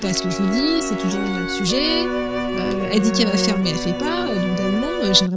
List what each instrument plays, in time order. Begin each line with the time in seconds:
0.00 cello A#3, viola C#4, violin F#4 E5
1.12 violin F#5
1.68 cello B3, viola B3, violin D5
2.22 cello B2
2.77 cello F#3, viola A#3, violin C#5
3.60 cello B2, viola B3, violin D5
4.76 cello B3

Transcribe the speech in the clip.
pas ce que je lui dis. C'est toujours le même sujet. Euh, elle dit qu'elle va faire, mais elle fait pas. Au bout d'un moment, euh, j'aimerais